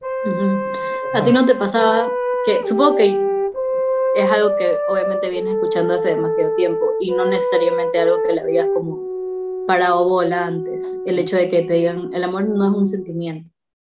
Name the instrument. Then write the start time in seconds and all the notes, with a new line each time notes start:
horn
0.01 C5
1.75 B4
2.63 G4
3.54 C5
4.41 D5
5.32 A4
7.07 B4
7.94 A4
8.39 G4
8.84 F#4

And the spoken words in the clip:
¿A ti no te pasaba que, supongo que es algo que obviamente vienes escuchando hace demasiado tiempo y no necesariamente algo que le habías como parado bola antes, el hecho de que te digan, el amor no es un sentimiento.